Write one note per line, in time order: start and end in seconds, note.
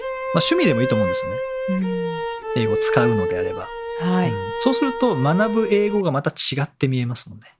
0.00 1.80 C5
1.82 2.41 A#4
2.41 3.61 A4
3.62 6.01 A#4